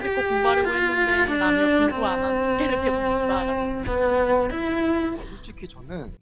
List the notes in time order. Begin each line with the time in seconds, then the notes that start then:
0.00 G4
0.64 F4
1.27 D4
1.90 C4
3.87 B3
4.50 E4